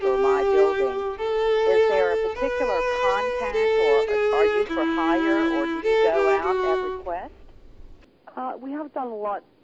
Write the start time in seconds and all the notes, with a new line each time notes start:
0.00 G4
1.17 A4
2.34 B4
3.52 A4
4.07 G#4
4.68 E4
5.83 A4
6.13 G4
6.43 F#4